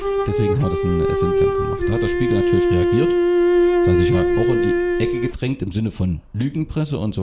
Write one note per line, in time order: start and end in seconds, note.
0.00 0.27 G4
0.27 0.57 G#4
0.61 1.79 G4
1.79 5.32 F4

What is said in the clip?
Deswegen haben wir das in äh, Simsheim gemacht. Da hat der Spiegel natürlich reagiert. Das hat sich ja auch in die Ecke gedrängt im Sinne von Lügenpresse und so